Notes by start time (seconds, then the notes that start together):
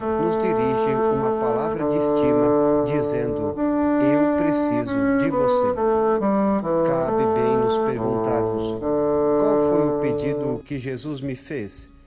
0.00 A3
1.77 D3
3.55 D4
4.85 C#4
5.29 B3
5.75 A3
6.19 G3
6.62 E3
7.05 A3
7.94 A2
8.80 D3